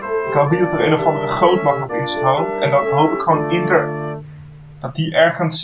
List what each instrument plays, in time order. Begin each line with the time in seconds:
0.00 tuba A3, trombone E4, horn A4, trumpet C5
0.25 horn G4
0.46 tuba A#3, trombone D4, horn F4, trumpet D5
0.75 tuba A3
0.96 tuba G3, horn A#4, trumpet E5
1.39 tuba A3, trombone C#4, horn A4
1.67 horn G4
1.88 tuba A#3, trombone D4, horn F4, trumpet D5
2.14 tuba A3
2.36 tuba G3, horn A#4, trumpet E5
2.80 tuba A3, trombone C#4, horn A4
3.06 horn G4
3.27 tuba D3, trombone A3, horn F4, trumpet D5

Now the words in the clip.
Ik hoop niet dat er een of andere grootmacht nog instroomt. En dan hoop ik gewoon Inter, dat die ergens